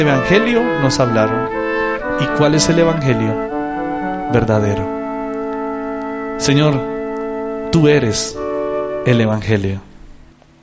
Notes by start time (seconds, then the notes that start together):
0.00 F3 A3 A4 D5
0.24 D3 C5
0.47 G#4 B4
0.54 E3 E4
0.77 D4
1.00 A2 C4 E4 A4
1.48 A3 E4 A4 C5
1.98 B3 D4 F#4 D5
2.26 A3
2.51 G3 B4 E5
2.99 A3 C#4 A4
3.47 D3 D4 F#5
3.73 E3
4.00 F#3
4.26 D3
4.47 A3 C#4 E5
8.32 D3 F#4 D5